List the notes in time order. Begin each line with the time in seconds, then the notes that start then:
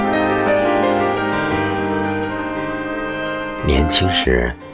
0.00 C4 D#4 A4 D#5
0.59 D4 F4 A#4 F5
1.13 D#4 G5
1.73 D#3
2.28 G#3 C5 D#5
3.70 D4 F5
3.98 C4